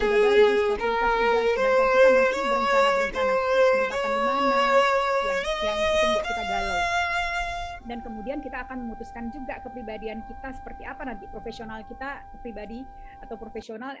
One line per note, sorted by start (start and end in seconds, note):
0.00 0.76 G#4
0.79 1.56 A#4
1.56 2.32 C5
2.32 3.10 C#5
3.14 3.91 C5
3.91 5.44 C#5
5.44 6.22 D#5
6.24 7.79 F5
7.79 13.62 G5